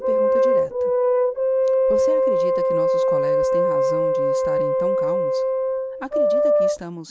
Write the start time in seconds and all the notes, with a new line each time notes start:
0.00 C5
0.70 B4
1.35 C5
6.10 D5